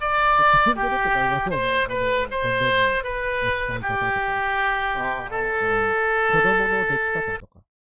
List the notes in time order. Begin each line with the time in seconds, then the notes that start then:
0.00 D5
0.75 G4
1.50 C5
1.88 B4
2.31 C5
3.03 B4
3.81 G4
5.30 A4